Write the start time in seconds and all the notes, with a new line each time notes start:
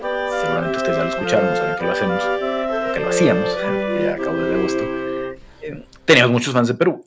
0.00 B3 G4 D5 G5
0.30 F5
0.59 C4 C5 E5
1.16 F3 A4
1.22 F5
1.76 B3 G4 D5 G5
2.08 F5
2.39 C4 E5
2.68 A4 C5
2.82 A#4
2.96 F3 A4 D5
3.54 G4 B4
3.61 G3
3.87 F4
4.16 C3 E4 G4 C5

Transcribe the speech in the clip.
seguramente ustedes ya lo escucharon o saben que lo hacemos, o que lo hacíamos, porque ya acabo desde agosto, eh, teníamos muchos fans de Perú.